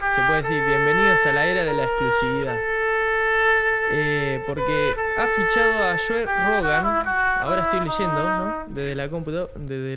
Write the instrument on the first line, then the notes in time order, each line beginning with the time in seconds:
oboe
0.00 G4
0.43 A4
1.66 A#4
2.46 A4
4.56 B4
4.96 A4
6.25 G4
6.62 F#4
6.82 E4
7.05 F#4
7.45 E4
7.85 D#4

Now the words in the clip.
se puede decir, bienvenidos a la era de la exclusividad. Eh, porque ha fichado a Joe Rogan. Ahora estoy leyendo, ¿no? Desde la, desde